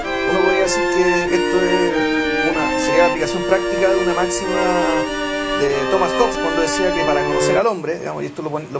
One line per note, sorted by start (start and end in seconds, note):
0.00 0.63 E4
0.00 0.65 G4
0.00 1.27 C5
0.00 0.66 G5
0.65 1.91 F4
0.65 1.28 F4
0.65 1.27 A5
1.27 1.90 D4
1.27 2.52 A#4
1.27 1.90 A#5
1.90 2.21 D#4
1.90 3.15 D#4
1.90 2.53 G5
2.21 2.53 D4
2.52 3.18 C4
2.52 3.15 C5
2.52 3.15 A5
3.15 4.43 A#3
3.15 4.41 F4
3.15 4.46 D5
3.15 5.68 A#5
4.42 5.06 D#4
4.42 6.95 G4
4.42 5.06 C5
5.06 5.69 D4
5.06 5.69 D5
5.69 6.34 C4
5.69 6.33 D#5
5.69 7.59 A5
6.33 6.96 D4
6.33 7.28 D5
6.95 7.59 D3
6.95 7.58 F#4
7.29 7.59 C5